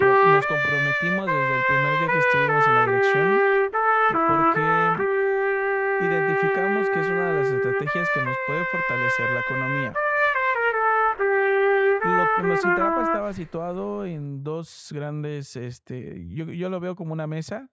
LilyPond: \new Staff \with { instrumentName = "trumpet" } { \time 4/4 \tempo 4 = 145 g'4 d''2 c''4~ | c''4 b'4 a'4 g'4~ | g'4 a'4 e'4 a'4 | g'1~ |
g'2. d''4 | c''1 | d''4 c''8 ais'8 a'4 g'4~ | g'4 a'4 g'8 f'8 e'4 | }